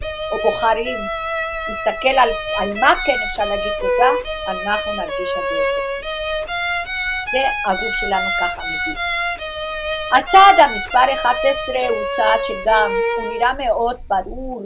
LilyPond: \new Staff \with { instrumentName = "violin" } { \time 4/4 \tempo 4 = 142 dis''2 e''2~ | e''4 dis''4. e''8 fis''4 | dis''4 b'4 dis''2 | cis''2~ cis''16 dis''4 f''8.~ |
f''16 fis''4 gis''4 fis''4 f''8.~ | f''16 fis''4 f''4 dis''4.~ dis''16~ | dis''16 f''4 fis''8 f''16 dis''2 | cis''2 ais'2 | }